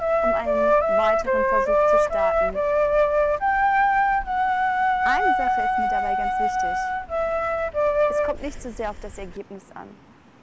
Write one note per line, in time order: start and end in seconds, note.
0.00 0.42 E5
0.45 0.81 D5
0.81 1.23 E5
1.25 1.66 C5
1.66 2.08 D5
2.09 2.51 E5
2.54 3.38 D5
3.39 4.23 G5
4.23 7.08 F#5
7.08 7.71 E5
7.73 8.36 D5